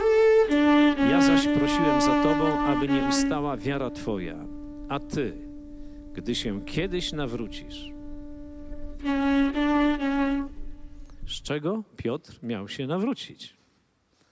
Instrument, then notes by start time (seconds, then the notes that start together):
viola
0.00 A4
0.48 D4
0.96 C#4
1.43 D4
2.87 C#4
3.34 D4
9.04 C#4
9.54 D4
9.98 C#4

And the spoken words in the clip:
Ja zaś prosiłem za tobą, aby nie ustała wiara twoja, a ty, gdy się kiedyś nawrócisz. Z czego Piotr miał się nawrócić?